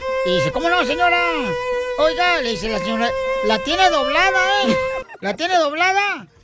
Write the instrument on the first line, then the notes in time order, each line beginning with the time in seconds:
violin
0.00 C5
0.52 B4
2.66 C5
3.69 D5
4.23 C5